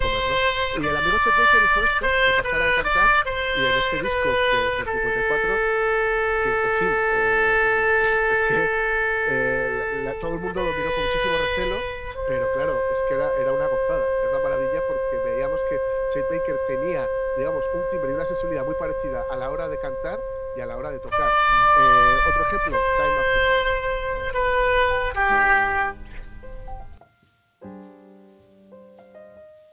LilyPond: \new Staff \with { instrumentName = "oboe" } { \time 4/4 \tempo 4 = 74 c''4 d''4. c''8 b'8 d''8 | c''4 b'4 a'2~ | a'1~ | a'4 b'2 c''4~ |
c''1~ | c''1~ | c''2 d''2 | c''2 b'4 g'4 | }